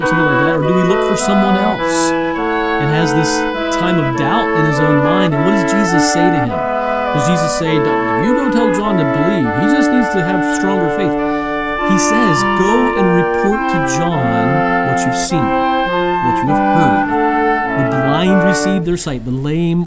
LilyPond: <<
  \new Staff \with { instrumentName = "flute" } { \time 4/4 \tempo 4 = 102 b'8 cis''8 dis''4 e''8 fis''8 gis''4 | fis''2 e''4 cis''4 | d''4 e''4 fis''4 e''4 | d''4 cis''4 b'4 e''4 |
fis''1 | a''4 ais''4 g''2 | f''2 g''4 a''4 | g''4 fis''4 e''4 d''4 | }
  \new Staff \with { instrumentName = "oboe" } { \time 4/4 fis'4 b'2. | cis''4 b'2 a'4~ | a'8 gis'8 a'2 b'4~ | b'4 a'4. gis'8 a'4~ |
a'2. d''4~ | d''2. c''8 g'8 | a'2 c''2 | b'4 a'4. g'8 fis'4 | }
  \new Staff \with { instrumentName = "clarinet" } { \time 4/4 dis'8 e'8 fis'4 b4 e'4~ | e'4 dis'4 e'2 | d'4 e'4 d'8. cis'16 b4~ | b4 e'4 d'4 e'4 |
d'1 | f'2. e'4 | c'2 e'4 f'8 e'8 | d'2 cis'4 d'4 | }
  \new Staff \with { instrumentName = "bassoon" } { \time 4/4 b4. a8 gis8 fis8 e4 | a2 gis4 a4 | b4 cis'4 d'4 gis4~ | gis4 a4 b4 cis'4 |
d'2 d2 | d'4 g8 a8 ais4 c'4 | f2 c'4 f4 | g4 a4 a,4 d4 | }
>>